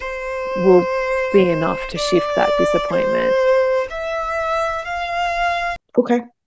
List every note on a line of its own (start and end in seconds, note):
0.00 1.91 C5
1.95 2.90 D5
2.90 3.87 C5
3.90 4.84 E5
4.84 5.76 F5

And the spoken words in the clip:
will be enough to shift that disappointment. Okay.